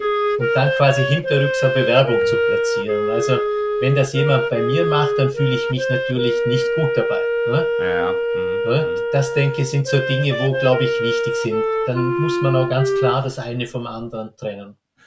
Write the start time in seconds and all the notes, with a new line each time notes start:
0.00 G#4
0.39 A#4
0.61 C5
0.82 C#5
1.23 C5
2.04 A#4
2.85 G#4
4.12 A#4
4.52 G#4
5.33 A#4
5.76 C5
6.15 A#4
9.84 C5
10.29 D5
10.51 C5
10.71 A#4
11.49 A4
11.93 F4
12.75 G4